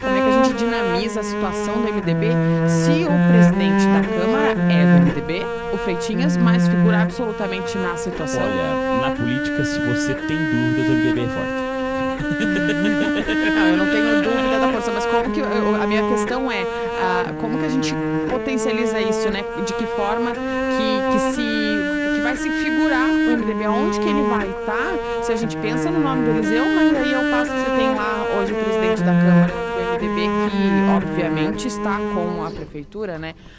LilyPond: \new Staff \with { instrumentName = "cello" } { \time 4/4 \tempo 4 = 59 c'8 ais8 gis4 e4 f8 g8 | a8 f8 ais4 f4 ais4 | c'4 d'4 dis'4 c'4 | d'4 dis'8 d'8 c'8 ais8 gis4 |
ais4 dis4 a4 ais4 | c'4 d'4 dis'4 gis4 | ais4 dis4 dis'8 d'8 c'8 ais8 | a8 f8 ais8 gis8 g8 dis8 gis4 | }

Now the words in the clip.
Como é que a gente dinamiza a situação do MDB se o presidente da Câmara é do MDB, o Freitinhas, mas figura absolutamente na situação? Olha, na política, se você tem dúvidas, o MDB é forte. Não, eu não tenho dúvida da força, mas como que. eu- A minha questão é: ah, como que a gente potencializa isso, né? De que forma que, que se que vai se figurar o MDB, aonde que ele vai estar? Se a gente pensa no nome do Eliseu, mas aí é o passo que você tem lá hoje o presidente da Câmara do MDB que obviamente está com a prefeitura, né?